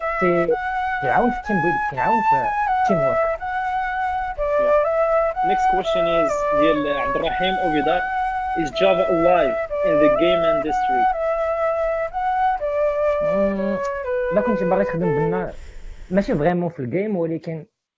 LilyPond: \new Staff \with { instrumentName = "flute" } { \time 4/4 \tempo 4 = 124 e''4 fis''2 gis''4 | a''4 gis''8 fis''8 e''4 fis''4~ | fis''4 d''4 e''4 fis''4 | e''4 d''4 cis''4 fis''4~ |
fis''2 e''2 | d''4 e''4 fis''4 e''4~ | e''4 fis''4 d''2 | cis''4 b'2 a'4 | }